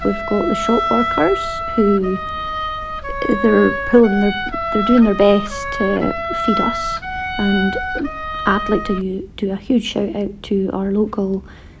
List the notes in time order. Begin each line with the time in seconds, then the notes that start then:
0.00 E5
2.02 D#5
3.02 C#5
4.02 F#5
4.51 E5
5.00 D#5
5.49 C#5
6.00 E5
7.01 F#5
8.03 D#5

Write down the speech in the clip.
We've got the shop workers who they're pulling their they're doing their best to feed us and I'd like to do a huge shout out to our local